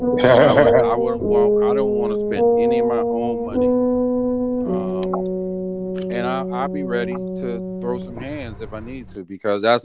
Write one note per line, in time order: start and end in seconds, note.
0.00 0.58 B3
0.61 1.19 A#3
1.23 2.35 G#3
2.35 3.50 A#3
3.53 4.66 B3
4.66 8.12 F#3